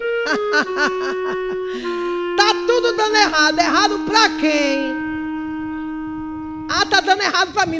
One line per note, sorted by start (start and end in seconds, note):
0.00 0.29 A#4
0.29 0.60 G#4
0.63 1.80 F#4
1.80 3.03 F4
3.05 7.19 D#4